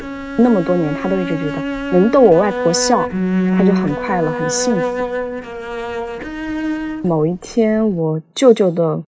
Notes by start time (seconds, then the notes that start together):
0.00 C#4
2.32 B3
3.12 F#3
3.88 B3
5.42 A#3
6.22 D#4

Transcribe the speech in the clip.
那么多年他都一直觉得能逗我外婆笑，他就很快乐很幸福。某一天我舅舅的。